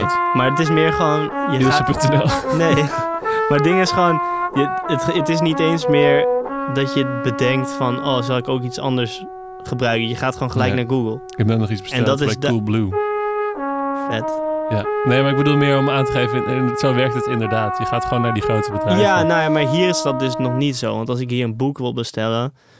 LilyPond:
\new Staff \with { instrumentName = "trombone" } { \time 4/4 \tempo 4 = 93 f'4 gis'4 cis'8 fis'8 dis'8 cis'16 c'16 | cis'8 e'8 a'8 gis'16 fis'16 f'4 fis'8 e'8 | dis'8 cis'8 b4 cis'2~ | cis'4 fis'2.~ |
fis'1 | gis'4 cis'4 dis'4 gis'4~ | gis'2. fis'4~ | fis'8 gis'8 dis'2. | }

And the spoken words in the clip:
oud. Maar het is meer gewoon... Je gaat, nee, maar het ding is gewoon... Je, het, het is niet eens meer dat je bedenkt van... Oh, zal ik ook iets anders gebruiken? Je gaat gewoon gelijk Nee. naar Google. Ik net nog iets besteld dat is Coolblue. Vet. Ja, nee, maar ik bedoel meer om aan te geven, en zo werkt het inderdaad. Je gaat gewoon naar die grote bedrijven. Ja, nou ja, maar hier is dat dus nog niet zo. Want als ik hier een boek wil bestellen,